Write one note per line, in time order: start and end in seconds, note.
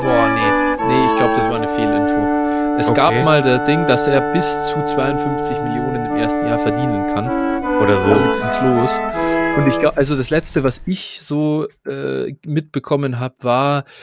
0.00 0.38 C#4
0.00 0.38 E4
0.00 0.77 D5
0.00 0.76 G#5
0.38 0.76 B3
0.38 0.77 D4
0.77 1.55 A3
0.77 1.54 E4
0.77 1.52 C#5
0.77 1.15 A5
1.15 1.53 G5
1.52 7.23 D4
1.52 3.08 D4
1.52 7.59 A4
1.52 8.38 F#5
3.08 6.07 D3
6.07 7.21 D4
7.22 7.60 C#4
7.22 7.61 E4
7.61 8.00 B3
7.61 7.98 D4
7.61 8.74 B4
7.98 8.36 A3
7.98 8.36 C#4
8.36 9.12 G#3
8.36 9.13 B3
8.36 9.51 E5
8.74 9.12 A4
9.12 9.87 E3
9.12 9.89 E4
9.12 9.88 G#4
9.51 9.89 D5